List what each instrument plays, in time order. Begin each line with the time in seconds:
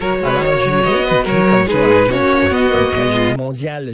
0.00 cello F#3, viola F#4, violin A#4 C#5
0.19 cello G#3, violin B4
0.45 cello A#3, violin C#5
0.65 cello F#3
0.83 cello B3, violin D#5
1.05 violin B4
1.23 cello F#3, violin A#4 C#5
1.66 cello G#3, viola D#4, violin G#4 B4
2.08 cello A#3, viola C#4, violin F#4 C#5
2.50 cello B3, viola B3, violin D#5
2.70 viola A#3
2.95 cello G#3, viola B3
3.14 violin F4